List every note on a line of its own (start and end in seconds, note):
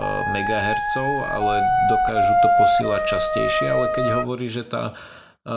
0.00 1.38 G#5
1.38 2.10 F#5
2.13 2.82 F5
2.82 4.25 D#5